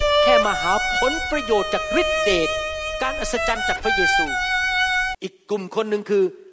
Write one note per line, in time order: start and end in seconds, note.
0.00 0.44 D5
0.44 1.32 F#5
1.32 3.34 D#5
3.35 3.55 E5
3.55 3.77 F#5
3.83 4.26 G5
4.26 5.15 F#5